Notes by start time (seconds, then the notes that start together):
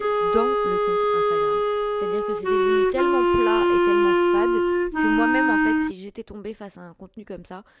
0.00 G#4
2.42 F#4
2.94 F4
4.91 D#4